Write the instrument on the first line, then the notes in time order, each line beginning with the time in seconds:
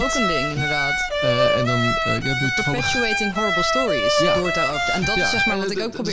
violin
0.00 E5
0.56 F#5
1.10 D5
1.64 E5
2.21 F#5
2.77 G5
3.35 E5
3.87 D5
4.44 E5
4.73 F5
5.02 G5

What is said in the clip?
ook een ding, inderdaad. Eh, en dan heb je toevallig... Perpetuating horrible stories. Ja. Door het daarover te... En dat Ja, is zeg maar wat ik ook probeer...